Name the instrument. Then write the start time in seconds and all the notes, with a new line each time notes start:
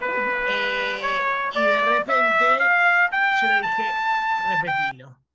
trumpet
0.00 B4
1.01 C#5
1.54 D5
2.08 E5
2.59 F5
3.11 G5
3.62 A5
4.66 G5